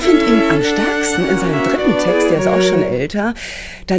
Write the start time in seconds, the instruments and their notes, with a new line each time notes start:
0.00 cello C#4, viola E4, violin A4 E5
0.60 viola D4, cello D4, violin F#5
1.19 cello A#3, viola C#4, violin F#4
1.52 violin E5
1.77 cello B3, viola D4, violin D5
2.06 violin G#4
2.12 viola E4
2.35 cello F#3, viola F#4, violin A#4 C#5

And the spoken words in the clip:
finde ihn am stärksten in seinem dritten Text, der ist auch schon älter. Da